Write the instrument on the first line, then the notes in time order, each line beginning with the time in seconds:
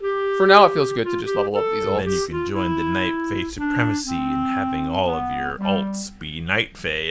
clarinet
0.00 G4
1.02 F4
1.24 G4
1.52 A4
2.03 G4
2.30 F4
2.51 E4
3.56 D4
4.03 C4
5.03 B3
5.56 G3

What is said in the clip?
for now, it feels good to just level up these And alts. then you can join the Night Fae Supremacy and having all of your alts be Night Fae